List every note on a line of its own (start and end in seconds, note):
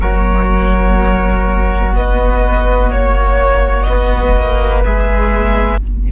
0.00 1.93 F#3
0.00 4.85 F#4
0.00 1.93 A#4
0.00 1.95 C#5
1.93 2.89 B3
1.93 2.90 B4
1.93 2.92 D#5
2.89 3.86 A#3
2.89 3.86 C#5
2.89 3.82 C#5
3.82 5.78 B4
3.82 4.79 D#5
3.89 4.36 B3
4.36 4.84 A#3
4.84 5.78 G#3
4.84 5.78 G#4
4.84 5.78 E5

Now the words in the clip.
vou mais uh, repetir o que já disse, uh, até porque já perceberam que eu estou de ressaca e